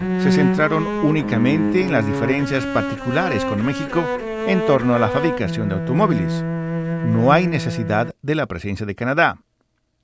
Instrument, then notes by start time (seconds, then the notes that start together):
cello
0.00 F#3
0.57 G#3
1.22 G#2
1.78 C#3
2.41 C#4
2.98 C4
3.61 C#4
3.90 B3
4.19 A3
4.81 B3
5.43 E3